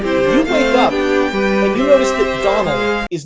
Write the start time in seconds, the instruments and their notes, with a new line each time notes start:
0.00 cello C4, viola E4, violin G4 C5
0.24 cello A#3, viola D4
0.44 cello A3, viola C4, violin C5 F5
0.89 cello B3, viola D4, violin G4 G5
1.31 cello G3, viola G4, violin B4
1.76 cello C4, violin C5 E5
2.41 cello A#3
2.63 cello G#3, viola G#4, violin F5